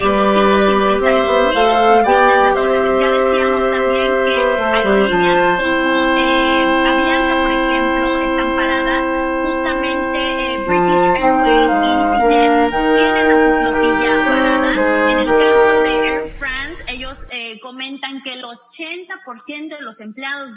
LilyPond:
<<
  \new Staff \with { instrumentName = "flute" } { \time 4/4 \tempo 4 = 118 d''2 e''4 f''4 | g''4 e''2.~ | e''2 a''4 g''4~ | g''1~ |
g''1~ | g''4 a''4 g''4 f''4~ | f''4 g''2 ais'4 | cis''4 c''4 ais'2 | }
  \new Staff \with { instrumentName = "oboe" } { \time 4/4 b'2 c''2 | d''4 c''2.~ | c''1~ | c''1~ |
c''1~ | c''1 | ais'2. g'4~ | g'4 gis'4 g'2 | }
  \new Staff \with { instrumentName = "clarinet" } { \time 4/4 g'2. a'4 | g'1~ | g'4 a'8 g'8 f'4 e'4~ | e'1~ |
e'1~ | e'4 f'4 dis'2 | d'4 dis'2.~ | dis'1 | }
  \new Staff \with { instrumentName = "bassoon" } { \time 4/4 g2 c'8 b8 a4 | b4 c'2.~ | c'8 b8 a8 g8 f4 c'4~ | c'1~ |
c'1~ | c'4 f4 c'8 ais8 gis4 | ais4 dis2. | c'4 gis4 dis2 | }
>>